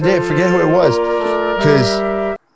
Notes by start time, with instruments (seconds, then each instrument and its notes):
0.00 bassoon F3, clarinet F4, oboe A4, flute C5
0.77 bassoon A#3, oboe A#4, flute D5
1.18 bassoon A3
1.55 bassoon G3, clarinet G4, flute E5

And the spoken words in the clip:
day, I forget who it was, because